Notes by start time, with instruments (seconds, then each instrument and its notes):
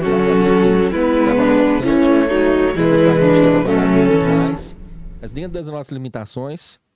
0.00 cello F#3, viola C#4, violin F#4 A4
0.91 cello G#3, viola B3, violin E4 B4
1.36 violin D4
1.83 viola E3, cello A3, violin C#4 C#5
2.28 viola F#3, violin D#4
2.74 cello E3, viola G#3, violin E4 B4
3.20 violin D4
3.63 cello F#3, viola A3, violin C#4 A4
4.09 cello E3, viola C#4